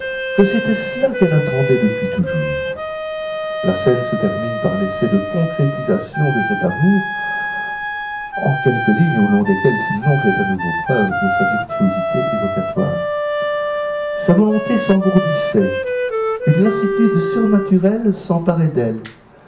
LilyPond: \new Staff \with { instrumentName = "clarinet" } { \time 4/4 \tempo 4 = 108 c''2 b'2 | c''4 dis''2.~ | dis''2. g''4 | gis''2. g''4~ |
g''4 a''4 g''4 a''8 g''8 | f''4 e''2 d''4~ | d''2 cis''4 d''4 | c''8 b'8 a'8 b'8 g'2 | }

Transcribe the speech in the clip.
que c'était cela qu'elle attendait depuis toujours. La scène se termine par l'essai de concrétisation de cet amour en quelques lignes au long desquelles Simon fait à nouveau preuve de sa virtuosité évocatoire. Sa volonté s'engourdissait, une lassitude surnaturelle s'emparait d'elle.